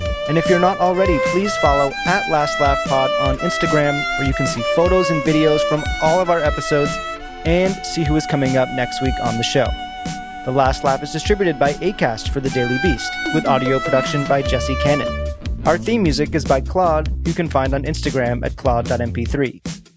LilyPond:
\new Staff \with { instrumentName = "violin" } { \time 4/4 \tempo 4 = 125 d''2 c''4 e''4 | g''4 e''4 d''4 e''4 | f''4 e''8 d''8 cis''4 d''4 | fis''4 e''2 fis''4~ |
fis''1~ | fis''1~ | fis''2 g''4 fis''4 | e''2 d''2 | }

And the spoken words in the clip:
And if you're not already, please follow at Last Laugh Pod on Instagram, where you can see photos and videos from all of our episodes and see who is coming up next week on the show. The Last Laugh is distributed by ACAST for The Daily Beast, with audio production by Jesse Cannon. Our theme music is by Claude, you can find on Instagram at claude.mp3.